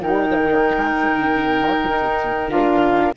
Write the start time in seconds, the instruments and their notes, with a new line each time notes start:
0.00 bassoon D#3, clarinet D#4, oboe A#4, flute G5
1.88 bassoon D#4
2.49 bassoon D4, clarinet F4, flute F5